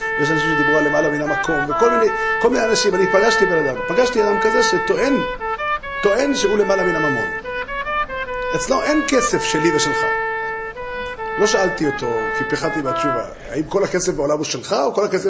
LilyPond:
\new Staff \with { instrumentName = "oboe" } { \time 4/4 \tempo 4 = 145 a'2. g'8 fis'8 | e'4 a'4 b'4 a'4~ | a'4 b'4 a'2 | b'4 a'8 d''8 cis''4 b'4 |
a'2 b'8 cis''8 d''8 c''8 | b'4 cis''4 d''8 a'4.~ | a'2 b'4 a'4~ | a'8 gis'8 a'4. gis'8 e'4 | }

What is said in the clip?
ויש אנשים שדיברו על למעלה מן המקום, וכל מיני, כל מיני אנשים, אני פגשתי בן אדם, פגשתי אדם כזה שטוען, טוען שהוא למעלה מן הממון. אצלו אין כסף שלי ושלך. לא שאלתי אותו, כי פיחדתי בתשובה, האם כל הכסף בעולם הוא שלך או כל הכסף